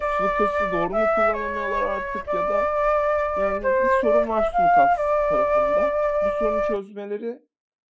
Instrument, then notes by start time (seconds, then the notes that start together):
flute
0.00 D5
0.92 E5
1.33 C#5
2.26 D5
3.62 C5
4.02 D5
4.28 E5
4.52 F5
4.96 D5